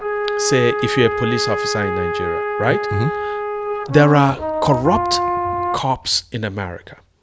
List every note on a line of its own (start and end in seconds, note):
0.00 3.87 G#4
3.88 4.36 C#4
4.37 4.83 D#4
4.83 5.79 F4